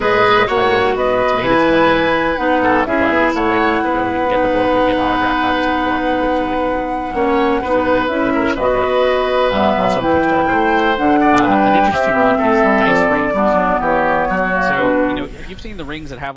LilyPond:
<<
  \new Staff \with { instrumentName = "flute" } { \time 4/4 \tempo 4 = 126 dis''4 fis''4 dis''4 gis''4~ | gis''4 fis''4 e''4 fis''4~ | fis''1~ | fis''1~ |
fis''4 e''4 dis''2 | e''4 g''2 fis''4 | g''4 e''2 d''4~ | d''4 cis''2 b'4 | }
  \new Staff \with { instrumentName = "oboe" } { \time 4/4 b'4 cis''4 b'2~ | b'4. a'8 gis'4 cis''4 | b'1~ | b'2. cis''4 |
b'4. ais'8 b'2~ | b'2 c''4. d''8 | b'4 g'4 a'2 | d'4 g'4 fis'2 | }
  \new Staff \with { instrumentName = "clarinet" } { \time 4/4 gis'4 fis'2 e'4~ | e'4 dis'4 e'2~ | e'4 dis'2.~ | dis'2. cis'4 |
dis'4 e'4 fis'2 | b4 e'2 d'4~ | d'4 c'2. | b2~ b8 ais8 d'4 | }
  \new Staff \with { instrumentName = "bassoon" } { \time 4/4 gis4 ais4 b4 e4~ | e4 b4 cis'8 b8 a4 | b1~ | b2. ais4 |
b4 cis'4 b2 | g8 fis8 e4 a4 d4 | g4 c'8 b8 a8 g8 f8 d8 | g8 fis8 e4 fis4 b,4 | }
>>